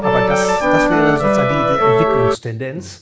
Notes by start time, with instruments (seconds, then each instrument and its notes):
0.00 bassoon F#3, clarinet A4, saxophone D5, oboe A5
0.30 oboe G5
0.47 oboe A5
0.59 bassoon B3, clarinet D4, oboe G5
0.89 bassoon A3, oboe F#5
1.19 bassoon G3, clarinet B4, oboe E5
1.47 bassoon E3
1.77 bassoon A3, clarinet A4, saxophone C#5
2.06 clarinet G4